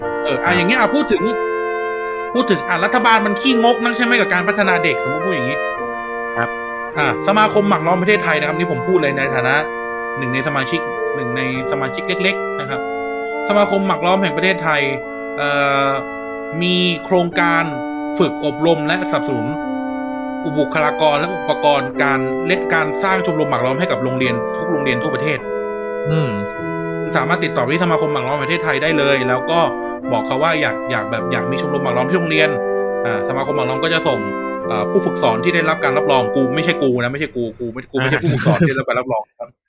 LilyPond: <<
  \new Staff \with { instrumentName = "trumpet" } { \time 4/4 \tempo 4 = 52 ais'4 c''4 d''4 dis''4 | f''8 dis''8 d''4 c''2 | d''2 e''4 f''4 | e''2. fis''4~ |
fis''2 g''4 e''4~ | e''4 d''4 b'2 | c''4 d''4 e''4 d''4~ | d''4 c''4 d''2 | }
  \new Staff \with { instrumentName = "horn" } { \time 4/4 f'2 ais'2 | c''4 ais'2 a'4 | ais'2. a'4~ | a'1~ |
a'2 b'4 g'4 | c''2 b'4 gis'4 | a'4 g'8 f'8 e'4 a'4 | g'8 f'8 e'4 a'4 g'8 f'8 | }
  \new Staff \with { instrumentName = "trombone" } { \time 4/4 d'4 f'2 g'4 | f'2 g'4 f'4~ | f'2 g'4 cis'8 d'8~ | d'4 cis'2 d'4~ |
d'2. c'8 d'8 | e'4 a4 e'2~ | e'4 d'4 c'2 | b4 c'2 b4 | }
  \new Staff \with { instrumentName = "tuba" } { \time 4/4 ais4 a4 ais4 a8 g8 | a4 ais4 dis4 f4 | ais4. a8 g4 a4~ | a2. d'4~ |
d'4 c'4 b4 c'8 b8 | a8 g8 fis4 gis4 e4 | a4 b4 c'4 f4 | g4 a8 g8 f4 g4 | }
>>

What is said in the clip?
เออครัอะบอย่างเงี้ยอะพูดถึงพูดถึงอะรัฐบาลมันขี้งกนักใช่ไหมกับการพัฒนาเด็กสมมติพูดอย่างนี้ครับอะสมาคมหมักล้อมประเทศไทยนะครับ นี่ผมพูดเลยในฐานะหนึ่งในสมาชิกหนึ่งในสมาชิกเล็ก ๆ นะครับสมาคมหมักล้อมแห่งประเทศไทยเอ่อมีโครงการฝึกอบรมและสนับสนุนอุบุคลากรและอุปกรณ์การเล่นการสร้างชมรมหมักล้อมให้กับโรงเรียนทุกโรงเรียนทั่วประเทศอืมคุณสามารถติดต่อไปที่สมาคมหมักล้อมแห่งประเทศไทยได้เลย แล้วก็บอกเขาว่าอยากอยากแบบอยากมีชมรมหมักล้อมที่โรงเรียนอ่าสมาคมหมักล้อมก็จะส่งอ่าผู้ฝึกสอนที่ได้รับการรับรองกูไม่ใช่กูนะไม่ใช่กูกูไม่กูไม่ใช่ผู้ฝึกสอนที่ได้รับการรับรองครับ